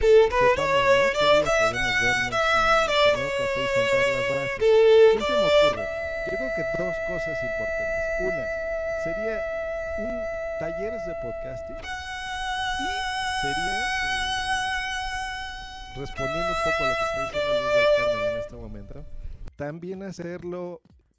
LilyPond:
\new Staff \with { instrumentName = "violin" } { \time 4/4 \tempo 4 = 104 a'8 b'8 cis''4 d''8 e''8 fis''4 | e''4 d''8 cis''2~ cis''8 | a'4 d''4 e''2~ | e''1~ |
e''1~ | e''8 fis''2.~ fis''8~ | fis''1 | e''2 d''2 | }